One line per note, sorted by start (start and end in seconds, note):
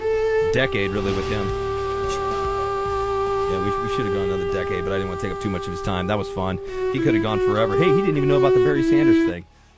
0.00 0.58 A4
0.59 6.68 G4
6.68 6.97 F#4
6.97 7.26 E4
7.28 7.55 F#4
7.55 8.13 G4
8.16 8.74 F#4
8.74 9.32 E4